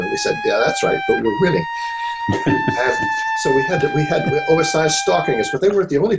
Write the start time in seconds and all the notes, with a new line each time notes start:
0.00 G#5
0.59 G5
1.24 A#5
2.47 A5
3.71 G5